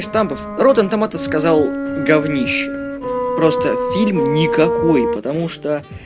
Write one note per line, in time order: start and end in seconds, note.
0.00 1.09 G#3
1.13 3.00 C#4
3.00 4.09 B3
4.14 5.17 A#3